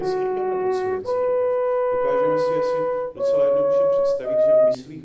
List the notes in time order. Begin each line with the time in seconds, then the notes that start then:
0.00 F#4
1.04 B4
3.16 C#5
4.23 D#5